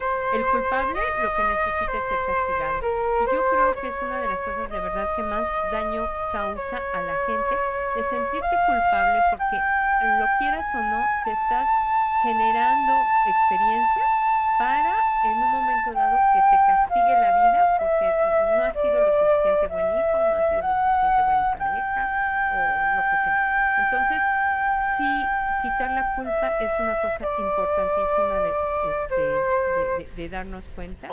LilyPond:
\new Staff \with { instrumentName = "flute" } { \time 4/4 \tempo 4 = 64 c''4 dis''4 c''4 ais'8 c''8 | cis''4 dis''2 cis''4~ | cis''4 f''4 g''4~ g''16 gis''8. | a''1~ |
a''4 g''4 f''4 e''4 | d''4 e''4 fis''4 g''4~ | g''1 | e''4 d''2 c''4 | }